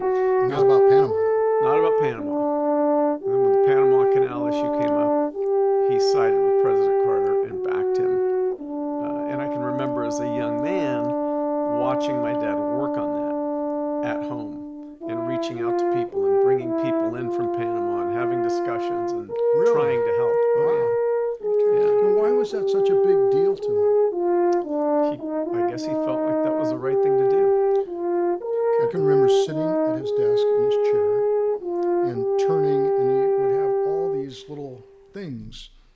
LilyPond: \new Staff \with { instrumentName = "horn" } { \time 4/4 \tempo 4 = 56 fis'8 g'8 a'4 d'4 g'4 | d'4 g'2 fis'4 | d'1~ | d'2 e'8 f'8 g'8 e'8 |
f'2 ais'2 | gis'4 g'4 gis'8 f'8 d'8 dis'16 f'16 | dis'4 g'4 f'8 ais'8 g'8 dis'8 | gis'4. f'8 g'2 | }